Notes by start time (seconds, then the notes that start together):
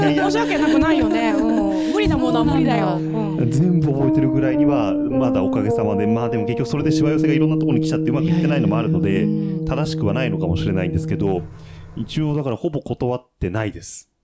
0.00 D4
0.58 D#4
2.26 D#3
3.98 D#4
4.52 D4
5.11 C4
5.65 A#3
6.81 D#3